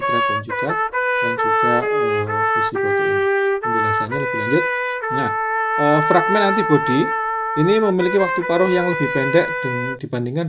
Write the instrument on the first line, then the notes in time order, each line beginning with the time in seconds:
trumpet
0.00 C#5
0.49 B4
0.68 A4
0.92 B4
1.37 A4
1.81 G#4
2.27 A4
2.74 G4
3.61 A4
4.10 B4
5.01 A4
7.98 B4
8.18 C5
8.41 B4